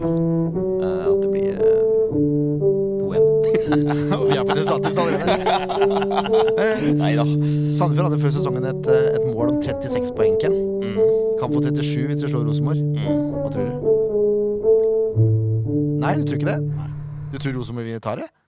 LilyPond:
\new Staff \with { instrumentName = "tuba" } { \time 4/4 \tempo 4 = 115 e4 fis4 g4 a4 | d4 g4 a4 d4 | g2 fis4 g4 | a4 d2. |
fis4 a4 d'8 cis'8 b8 a8 | g4 a4 d2~ | d4 d'8 cis'8 b8 a8 gis4 | a4 a,4 d2 | }